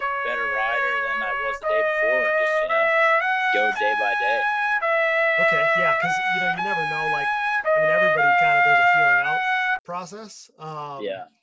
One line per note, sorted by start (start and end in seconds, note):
0.00 1.60 C#5
1.62 2.68 D#5
2.68 3.20 E5
3.20 3.74 F#5
3.75 4.81 G#5
4.81 6.01 E5
6.01 6.55 F#5
6.56 7.63 G#5
7.64 8.17 D#5
8.17 9.23 F5
9.23 9.77 F#5